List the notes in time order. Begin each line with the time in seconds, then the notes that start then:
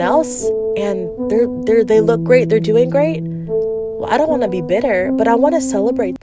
0.00 B3
0.41 A3
1.17 B3
1.93 E3
3.47 A3
4.28 B3
5.03 C4